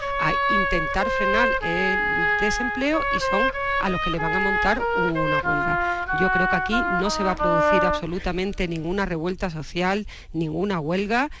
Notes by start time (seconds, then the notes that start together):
0.00 C#5
0.98 C5
1.60 G#4
2.92 C#5
3.20 C5
3.53 C#5
3.84 D#5
4.17 G#4
4.78 A#4
5.14 C5
5.43 F4
6.06 F#4
6.70 F4
7.02 D#4
7.38 D4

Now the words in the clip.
a intentar frenar el desempleo y son a los que le van a montar una huelga. Yo creo que aquí no se va a producir absolutamente ninguna revuelta social, ninguna huelga